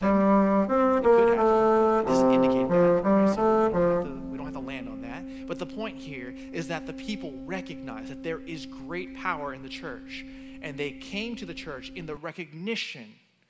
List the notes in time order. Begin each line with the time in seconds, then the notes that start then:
0.01 G3
0.67 C4
1.03 A#3
1.35 A3
2.05 C3
2.68 F3
3.03 G3
3.35 A3
3.73 F3
4.02 C4